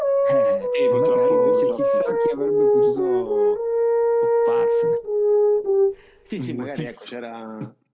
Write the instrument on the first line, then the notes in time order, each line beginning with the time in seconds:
horn
0.00 C#5
0.60 B4
1.76 C#5
2.05 A#4
2.37 G#4
2.95 F#4
3.26 G#4
3.55 A#4
5.04 G#4
5.64 G4